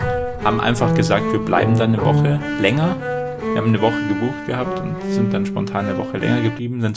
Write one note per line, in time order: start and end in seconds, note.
0.00 0.39 B3
0.40 0.79 G#3
0.79 1.16 E3
1.16 1.56 A3
1.59 1.99 A2
2.00 2.40 D3
2.40 2.80 D4
2.80 2.99 C4
2.99 3.39 B3
3.41 3.77 A3
3.77 4.57 D4
4.63 4.98 F#3
4.98 5.78 G3
5.78 6.18 C4
6.20 6.59 D4